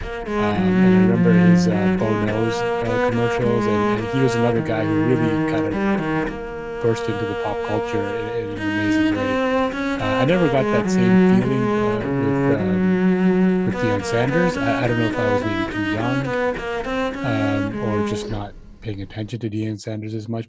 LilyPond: \new Staff \with { instrumentName = "cello" } { \time 4/4 \tempo 4 = 105 ais8 gis8 fis4 f4 fis8 gis8 | ais4 b8 ais8 gis4 ais4 | dis2 g8 dis8 ais4~ | ais2. dis'4 |
c'4 cis'8 c'8 ais8 gis8 fis4 | gis4 cis4 fis2 | b8 ais8 b8 cis'8 dis'8 b8 e'8 dis'8 | cis'8 b8 ais8 c'8 cis'4 gis4 | }